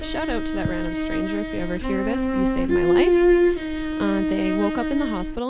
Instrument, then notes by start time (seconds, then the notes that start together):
viola
0.00 D#4
1.81 C4
2.69 F4
3.55 D#4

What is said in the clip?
Shout out to that random stranger if you ever hear this. You saved my life. Uh, they woke up in the hospital